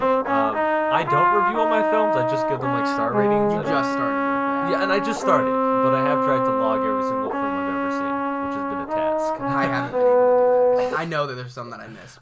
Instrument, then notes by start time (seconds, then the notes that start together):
trombone
0.00 C4
0.26 C#4
0.53 D#4
1.06 F4
1.54 D#4
2.62 C#4
3.11 G#3
3.63 C#4
5.21 C4
7.32 C#4
8.87 D#4
9.39 C#4
9.90 B3